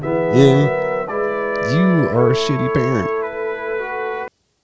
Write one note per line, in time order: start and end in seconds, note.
0.00 0.56 E3
0.00 1.07 B3
0.00 0.55 G#4
0.00 1.07 E5
0.56 1.08 F#3
0.56 1.09 A#4
1.07 2.14 G#3
1.07 3.77 E4
1.07 2.16 B4
1.07 2.14 D5
2.14 4.28 A3
2.14 4.28 A4
2.14 3.22 C#5
3.22 4.28 B4
3.78 4.28 F#4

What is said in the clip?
Yeah, you are a shitty parent.